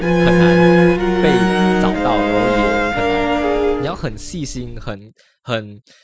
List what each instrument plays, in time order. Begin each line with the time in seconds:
0.00 cello F3, viola F4, violin B4 G#5
0.96 cello F#3, violin A#4 F#5
1.47 viola D#4
1.94 cello G#3, violin C5 F5
2.93 cello A#3, viola D4, violin A#4
3.41 violin G#4